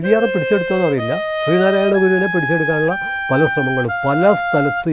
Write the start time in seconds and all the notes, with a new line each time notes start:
0.02 C5
0.97 D#5
1.93 G#5
2.89 G5
3.87 F5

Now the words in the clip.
വി ആർ പിടിച്ചെടുത്തോന്ന് അറിയില്ല. ശ്രീനാരായണ ഗുരുവിനെ പിടിച്ചെടുക്കാനുള്ള പല ശ്രമങ്ങളും പല സ്ഥലത്തും